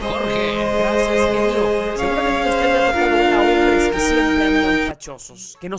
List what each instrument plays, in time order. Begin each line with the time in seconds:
0.00 cello G#3, viola G#4, violin C5 D#5
1.95 cello C#4, violin C#5 F5
2.44 violin C5
2.92 cello D4, viola F4, violin A#4
3.92 cello D#4, viola D#4, violin G5